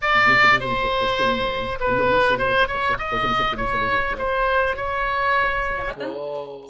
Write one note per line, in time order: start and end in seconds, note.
0.01 0.60 D5
0.60 1.78 C5
1.80 2.38 B4
2.38 2.67 C5
2.67 2.97 C#5
2.98 3.56 D#5
3.56 4.16 C#5
4.17 4.76 C5
4.76 5.94 C#5